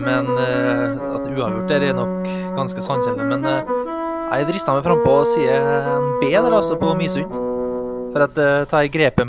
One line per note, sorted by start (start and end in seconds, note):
0.00 0.24 C#4
0.24 0.47 B3
0.47 0.96 C#4
0.96 1.44 C#3
1.45 2.90 F#3
2.91 3.15 B3
3.15 3.39 C#4
3.41 3.65 D#4
3.65 3.84 B3
3.84 4.81 E4
4.87 5.82 A#3
5.82 6.31 B3
6.32 6.79 E3
6.79 7.27 F#3
7.28 8.24 B2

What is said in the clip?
med en, eh, at uavgjort der er nok ganske sannsynlig. Men eh, jeg drista meg frampå og sier en B der, altså, på Misund. For at uh, ta grepet